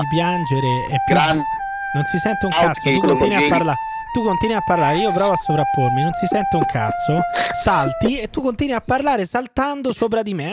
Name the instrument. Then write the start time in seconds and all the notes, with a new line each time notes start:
flute
0.00 A5
0.43 A#5
0.90 G5
1.37 A5
1.58 G5
2.73 A5
4.06 A#5
4.53 A5
4.97 G5
5.20 A5
5.44 G5
6.11 F5
6.29 G5
6.76 F5
7.64 E5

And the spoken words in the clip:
di piangere è più. Gran... Non si sente un cazzo. Tu continui a parlare tu continui a parlare, io provo a sovrappormi, non si sente un cazzo, salti e tu continui a parlare saltando sopra di me.